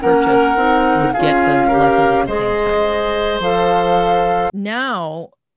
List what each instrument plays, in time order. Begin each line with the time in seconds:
0.00 bassoon A#3, clarinet C#4, oboe A#4, flute F#5
0.55 bassoon C4, clarinet D#4
1.12 bassoon C#4, clarinet F4, oboe G#4, flute F5
1.67 clarinet G4, oboe A#4
2.26 bassoon G#3, clarinet G#4, oboe C5, flute D#5
3.39 bassoon F3, clarinet A4, flute F5